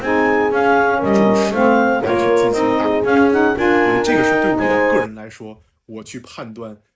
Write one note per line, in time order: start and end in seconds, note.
0.00 0.51 C4
0.00 0.51 D#4
0.00 0.98 G#4
0.00 0.53 G#5
0.51 1.02 C#4
0.51 1.53 C#4
0.51 1.02 F5
0.98 1.51 G3
0.98 1.49 A#4
0.98 1.53 D#5
1.51 2.02 A3
1.51 2.03 C4
1.51 2.03 C5
1.51 2.03 F5
2.03 2.53 A#3
2.03 2.53 F4
2.03 2.81 A#4
2.03 2.52 C#5
2.52 3.03 C4
2.52 3.04 D#4
2.52 3.02 D#5
2.81 3.56 G#4
3.04 3.54 C#4
3.04 3.30 C#4
3.04 3.31 F5
3.31 3.56 D#4
3.31 3.57 F#5
3.56 4.06 D4
3.56 4.05 F4
3.56 4.57 A#4
3.56 4.05 G#5
4.05 5.06 D#4
4.05 4.57 D#4
4.05 4.56 G5
4.57 5.06 G#3
4.57 5.06 C5
4.57 5.06 G#5